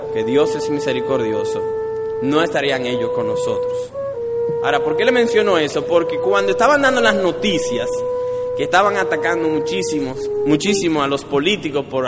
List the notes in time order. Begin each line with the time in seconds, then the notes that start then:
0.00 A4
2.61 B4
3.91 C#5
4.13 A#4
5.70 B4
6.75 C#5
7.29 B4
8.81 A#4
10.11 G#4
10.61 G4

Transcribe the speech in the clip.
que Dios es misericordioso, no estarían ellos con nosotros. Ahora, ¿por qué le menciono eso? Porque cuando estaban dando las noticias, que estaban atacando muchísimos, muchísimo a los políticos por